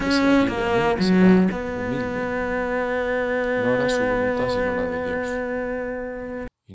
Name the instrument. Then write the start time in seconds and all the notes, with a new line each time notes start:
cello
0.00 C#4
0.48 A#3
0.99 F#3
1.51 B3